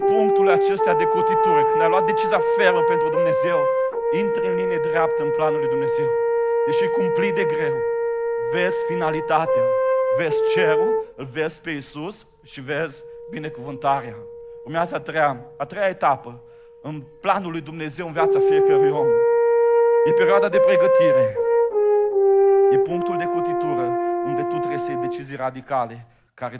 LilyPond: \new Staff \with { instrumentName = "horn" } { \time 4/4 \tempo 4 = 76 g'4 a'2 ais'4 | c''4 ais'2.~ | ais'1 | c''4 a'4 ais'2~ |
ais'1~ | ais'2. g'4 | ais'2 c''4 ais'8 gis'8 | g'4 f'2. | }